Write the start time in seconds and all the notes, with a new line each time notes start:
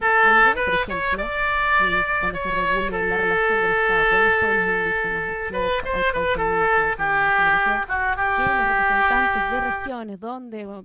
0.01 A4
0.55 B4
0.89 C#5
1.17 D5
2.33 C#5
2.91 A4
5.53 B4
5.84 C5
6.13 B4
6.37 A4
6.98 G4
7.88 F#4
8.16 G4